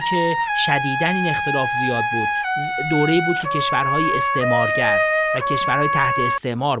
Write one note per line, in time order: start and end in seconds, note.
0.00 0.47 A#5
0.47 2.44 G#5
2.44 3.42 F#5
3.44 4.39 C#5
4.39 5.38 D#5
5.40 6.38 C#5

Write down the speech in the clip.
که شدیدن این اختلاف زیاد بود دوره بود که کشورهای استعمارگر و کشورهای تحت استعمار